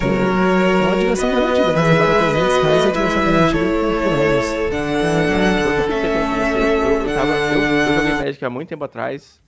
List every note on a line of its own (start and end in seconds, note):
0.00 1.17 F#3
0.00 1.77 F#4
0.00 1.15 A#4
0.00 1.16 C#5
1.15 1.74 B3
1.15 3.50 B4
1.15 1.76 D#5
1.74 2.03 E3
1.74 2.36 G#4
1.74 2.33 E5
2.04 2.34 G#3
2.33 2.63 B3
2.33 2.94 F#4
2.33 2.91 D#5
2.63 2.93 A3
2.94 3.24 G#3
2.94 4.70 E4
2.94 3.53 E5
3.25 3.53 E3
3.52 4.70 A3
3.52 8.22 A4
3.52 4.71 C#5
4.70 5.00 D3
4.70 5.87 D4
4.70 5.89 F#5
5.01 5.28 E3
5.28 5.57 F#3
5.59 5.87 D3
5.87 7.05 A3
5.87 7.03 C#4
5.87 7.07 E5
7.03 8.23 D3
7.03 8.21 D4
7.03 8.23 F#5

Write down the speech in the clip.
é uma diversão garantida, né? Você paga 300 reais e é diversão garantida por, por anos. Verdade. Foi o que eu pensei quando eu comecei. Eu, eu, eu, tava, eu, eu joguei Magic há muito tempo atrás.